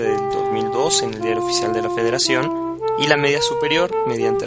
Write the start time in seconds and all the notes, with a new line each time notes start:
0.00 G4
1.14 F4
2.22 E4
2.77 A4
3.32 A#4
3.87 A4
4.15 G4